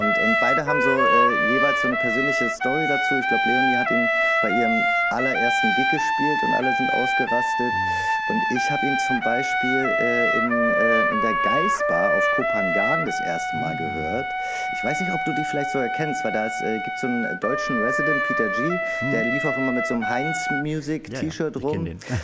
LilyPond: \new Staff \with { instrumentName = "trumpet" } { \time 4/4 \tempo 4 = 93 e''4 b'8 cis''8 d''4 e''4 | fis''4 g''4 e''4 f''4 | e''16 g''4 a''4 g''4 a''8.~ | a''4~ a''16 g''4 fis''4 e''8.~ |
e''16 d''4 cis''4 d''4 e''8.~ | e''16 fis''2.~ fis''8.~ | fis''2. d''4~ | d''4 e''2 fis''4 | }